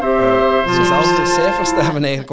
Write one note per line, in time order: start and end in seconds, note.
0.00 0.64 C4
0.00 0.64 G4
0.00 1.91 C5
0.00 0.66 E5
0.64 1.29 F3
0.64 1.60 F4
0.64 1.92 A5
1.30 1.92 F4
1.61 1.92 E4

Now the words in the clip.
eh zijnzelfde cijfers te hebben eigenlijk.